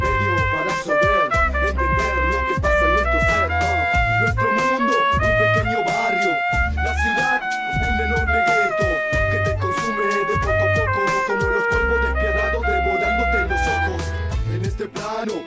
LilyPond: \new Staff \with { instrumentName = "trumpet" } { \time 4/4 \tempo 4 = 138 c''2 d''4 e''8 d''8 | c''2 d''4 e''4 | f''2 c''4 cis''4 | dis''4 f''2~ f''8 fis''8 |
gis''4 fis''2 f''4 | dis''2 cis''2 | dis''4 c''4 ais'2 | dis''4 f''2 g''4 | }